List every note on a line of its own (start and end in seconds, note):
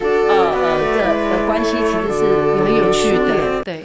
0.00 0.27 D4
0.00 1.01 F#4
0.00 0.51 A4
0.00 1.55 D5
0.27 0.53 C#4
0.51 0.78 B3
0.51 1.56 B4
0.78 1.05 A3
1.01 1.57 G#3
1.01 2.05 E4
1.55 2.06 A3
1.55 3.63 A4
1.55 2.07 C#5
2.06 3.11 D3
2.06 3.63 F#4
2.06 3.63 D5
3.12 3.38 D4
3.40 3.63 C4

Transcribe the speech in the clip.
呃呃，的的关系其实是有点疏远，对。